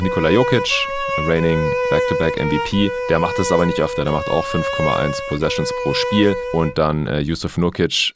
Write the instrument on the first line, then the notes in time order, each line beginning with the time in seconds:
violin
0.00 B4
0.68 C#5
1.34 B4
2.36 A#4
2.71 B4
4.05 C#5
5.40 B4